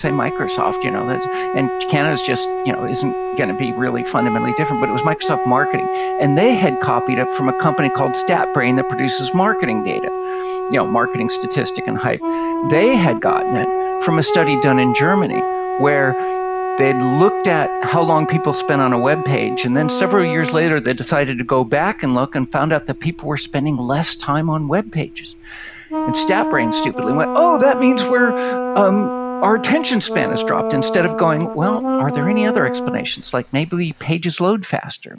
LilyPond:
\new Staff \with { instrumentName = "saxophone" } { \time 4/4 \tempo 4 = 58 fis'1 | gis'4 fis'2.~ | fis'2.~ fis'8. e'16~ | e'8. fis'4 gis'4 fis'4~ fis'16~ |
fis'2. b4 | e'1~ | e'4 dis'4 b2~ | b4 a4. b16 c'16 b4 | }